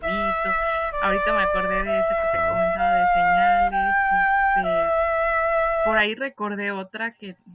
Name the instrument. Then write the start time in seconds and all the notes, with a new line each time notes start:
flute
0.02 E5
0.91 D5
1.85 E5
2.77 F5
3.71 G5
4.63 E5